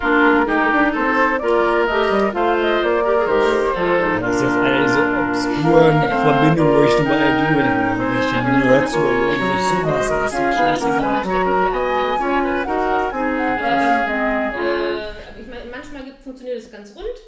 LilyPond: <<
  \new Staff \with { instrumentName = "flute" } { \time 4/4 \tempo 4 = 128 ais'2 c''4 d''4 | dis''4 f''8 dis''8 d''4 c''4~ | c''4 ais'2. | f''2 d''4 g''4~ |
g''4 gis''2. | ais''4 dis''4 f''4 fis''8 gis''8 | ais''4 gis''2 fis''4 | gis''8 fis''8 f''4 dis''4 cis''4 | }
  \new Staff \with { instrumentName = "oboe" } { \time 4/4 f'4 g'4 a'4 ais'4~ | ais'4 c''4. ais'4. | a'4 f'2. | ais'4 c''4 ais'2~ |
ais'4 c''4 gis'4 cis''4~ | cis''4 c''8 ais'8 gis'4 ais'8 b'8 | cis''8 ais'8 dis''4 cis''8 b'8 ais'4 | gis'1 | }
  \new Staff \with { instrumentName = "clarinet" } { \time 4/4 d'4 dis'2 f'4 | g'4 f'4. g'16 gis'16 g'4 | f'8 dis'8 d'2.~ | d'4 c'4 f'4 dis'4~ |
dis'2 cis'8 dis'8 f'4 | fis'2 f'8 dis'8 cis'4 | fis'2 f'4 fis'4 | dis'4 cis'4 c'4 f'4 | }
  \new Staff \with { instrumentName = "bassoon" } { \time 4/4 ais4 dis'8 d'8 c'4 ais4 | a8 g8 a4 ais4 dis4 | f4 ais,2. | ais4 a4 ais4 dis'4 |
cis'4 c'4 cis'8 c'8 ais4 | fis4 gis4 cis'8 b8 ais8 gis8 | fis4 b4 cis'4 dis'4 | c'4 cis'4 gis4 cis4 | }
>>